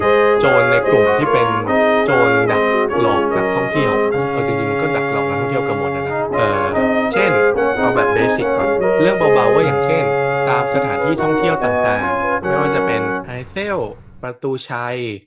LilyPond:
<<
  \new Staff \with { instrumentName = "trumpet" } { \time 4/4 \tempo 4 = 145 dis''4 f''4 dis''4 cis''4 | dis''4 f''4 dis''4 cis''4 | dis''2 f''2~ | f''2.~ f''16 dis''8 cis''16~ |
cis''16 dis''4 f''4 fis''4 gis''8.~ | gis''16 fis''8 f''8 dis''2 f''8.~ | f''2. fis''4 | gis''2 fis''2 | }
  \new Staff \with { instrumentName = "horn" } { \time 4/4 c''4 cis''4 c''4 ais'4 | gis'2~ gis'8 fis'8 f'4 | ais'4 gis'2.~ | gis'1~ |
gis'4~ gis'16 c''4 cis''8 gis'4~ gis'16~ | gis'16 cis''2 c''4 cis''8.~ | cis''2~ cis''8 b'8 ais'4 | dis''4 cis''8 b'8 ais'2 | }
  \new Staff \with { instrumentName = "trombone" } { \time 4/4 gis'2~ gis'8 fis'8 f'4 | dis'4 cis'4 c'4 cis'4~ | cis'4 c'4 cis'2~ | cis'2~ cis'8. dis'8 f'8.~ |
f'16 dis'4 gis'4 cis'8 dis'8 f'8 dis'16~ | dis'16 cis'4 ais'4 gis'4.~ gis'16~ | gis'2. fis'4~ | fis'4 f'4 cis'2 | }
  \new Staff \with { instrumentName = "tuba" } { \time 4/4 gis4 cis'4 gis4 ais4 | c'4 cis'4 gis4 ais8 gis8 | fis4 gis4 cis2~ | cis2.~ cis16 cis'8.~ |
cis'16 c'4 ais8 gis8 ais8 c'8 cis'8 c'16~ | c'16 ais8 gis8 fis4 gis4 cis8.~ | cis2 cis'4 dis'8 cis'8 | b4 cis'4 fis2 | }
>>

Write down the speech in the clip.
โจรในกลุ่มที่เป็นโจรดักหลอกนักท่องเที่ยวเออจริงๆมันก็ดักหลอกนักท่องเที่ยวเกือบหมดนะนะเออเช่นเอาแบบเบสิกก่อนเรื่องเบาๆว่าอย่างเช่นตามสถานที่ท่องเที่ยวต่างๆ ไม่ว่าจะเป็นไอเฟลประตูชัย